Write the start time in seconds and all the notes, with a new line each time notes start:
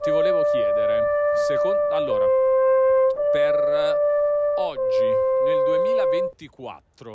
0.00 D5
2.09 C5
3.16 D5
4.75 C5